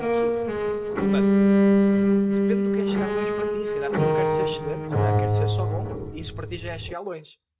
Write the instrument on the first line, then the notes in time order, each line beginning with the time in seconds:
double bass
0.00 A#3
0.47 G#3
0.98 G3
2.96 G#3
3.97 D#3
4.93 G#2